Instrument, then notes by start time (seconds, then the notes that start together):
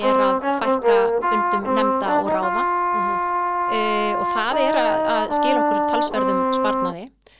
trombone
0.01 C4
0.41 C#4
0.62 C4
0.81 A#3
1.21 F4
1.65 C4
2.06 D4
2.25 D#4
2.42 F4
4.51 D#4
5.28 D4
6.13 C4